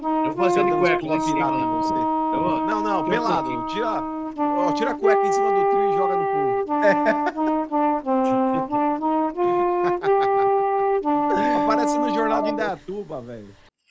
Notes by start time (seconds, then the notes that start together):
0.00 D#4
0.33 F4
1.03 D#4
4.33 D4
4.99 G4
6.65 D4
7.32 D#4
7.68 D4
8.02 C4
8.68 D4
8.98 D#4
9.32 F4
10.01 G4
11.00 D4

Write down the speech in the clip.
Eu vou fazer de cueca lá pirata em você. Vou- Não, não, Tem pelado. tira, ó, tira a cueca em cima do trio e joga no povo. Aparece no jornal de Indaiatuba, velho.